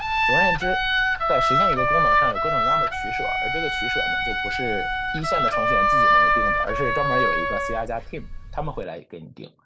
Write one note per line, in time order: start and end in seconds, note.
0.00 0.58 A5
0.60 1.17 F#5
1.19 1.76 E5
1.76 2.34 D5
2.34 2.91 E5
2.91 5.21 F#5
5.22 5.51 E5
5.51 6.67 D5
6.67 7.83 C#5